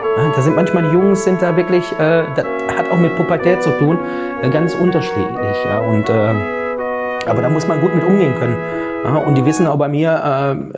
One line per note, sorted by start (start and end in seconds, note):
0.00 0.46 A3
0.00 2.41 E4
0.00 0.48 A4
0.00 0.49 C#5
0.46 0.95 G#3
0.46 0.96 B4
0.46 0.97 B4
0.98 2.43 A3
0.98 2.42 A4
0.98 2.42 C#5
2.41 3.40 A#3
2.41 3.38 C#4
2.41 3.87 F#4
2.41 3.38 E5
3.38 3.88 B3
3.38 4.36 B3
3.38 3.86 D5
3.87 4.85 C#4
3.87 4.36 F4
3.87 5.33 C#5
4.36 4.84 A#3
4.36 4.84 F#4
4.84 5.33 F#3
4.84 5.81 F#4
4.84 5.32 A#4
5.34 5.82 B3
5.34 6.05 B4
5.34 5.81 D#5
5.81 6.30 C#4
5.81 6.03 E4
5.81 6.77 E5
6.03 6.27 F#4
6.03 6.29 A#4
6.30 7.25 B3
6.30 6.77 G#4
6.30 9.67 B4
6.77 7.26 F#4
6.77 7.26 D#5
7.25 8.70 E3
7.25 9.21 G#4
7.25 9.16 E5
8.70 9.19 E4
9.16 9.67 D#4
9.16 9.67 F#4
9.16 9.40 F#5
9.45 9.67 G#5